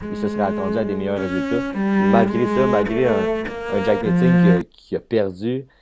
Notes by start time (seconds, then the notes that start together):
0.01 G#3
1.16 C#4
1.74 G3
2.28 G#3
2.87 A3
3.47 A#3
4.04 F3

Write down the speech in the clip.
se seraient attendus à des meilleurs résultats. Puis malgré ça, malgré un, un Jack Meeting qui a, qui a perdu,